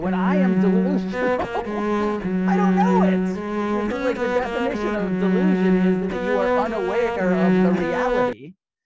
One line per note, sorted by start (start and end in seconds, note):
0.04 1.11 F#3
1.11 1.39 B3
1.42 1.64 A#3
1.64 2.20 G#3
2.23 3.34 F#3
3.34 3.90 G#3
3.91 4.15 C#4
4.15 4.42 B3
4.42 4.70 A#3
4.72 4.98 G#3
4.98 6.09 F#3
6.11 6.66 B3
6.66 7.19 A#3
7.19 7.75 F#3
7.80 8.33 B3